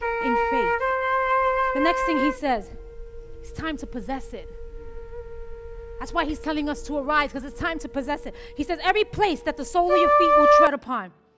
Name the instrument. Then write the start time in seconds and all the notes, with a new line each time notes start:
flute
0.01 A#4
0.79 C5
2.36 A#4
9.88 D5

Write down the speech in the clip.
in faith. The next thing he says, it's time to possess it. That's why he's telling us to arise, because it's time to possess it. He says, Every place that the sole of your feet will tread upon,